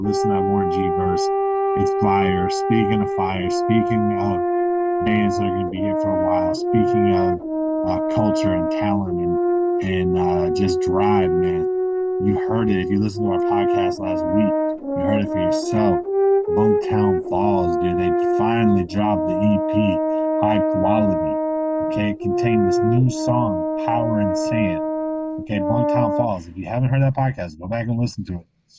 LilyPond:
\new Staff \with { instrumentName = "horn" } { \time 4/4 \tempo 4 = 73 g'1 | f'2. dis'4 | f'4 dis'2 f'4 | fis'1 |
f'4 dis'4 cis'8 dis'8 f'8 g'8 | gis'8 fis'8 f'2 dis'4~ | dis'2. f'4 | dis'2. d'4 | }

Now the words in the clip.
Listen to that Warren G verse. It's fire. Speaking of fire, speaking of bands that are going to be here for a while. Speaking of uh, culture and talent and and uh, just drive, man. You heard it if you listened to our podcast last week. You heard it for yourself. Bunktown Falls, dude. They finally dropped the EP, High Quality. Okay, it contained this new song, Power and Sand. Okay, Bunktown Falls. If you haven't heard that podcast, go back and listen to it.